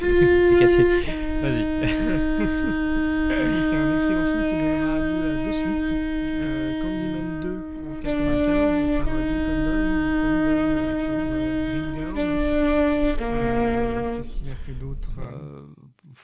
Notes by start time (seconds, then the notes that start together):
0.00 F4
1.06 D#4
8.04 D4
9.04 D#4
12.14 D4
13.18 A#3